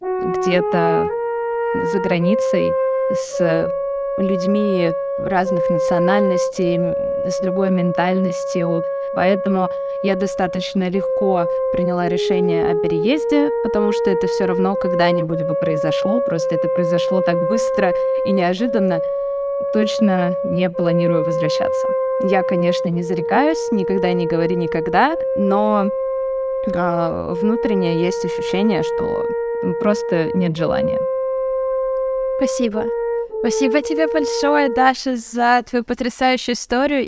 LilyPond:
\new Staff \with { instrumentName = "horn" } { \time 4/4 \tempo 4 = 55 fis'8 gis'8 ais'4 c''4 cis''4~ | cis''4 c''4 cis''2~ | cis''2 c''4 gis'4 | ais'4. c''8 cis''4 c''4~ |
c''4 cis''2 c''4~ | c''4 ais'2 c''4~ | c''4 ais'2. | c''2 ais'8 a'8 ais'4 | }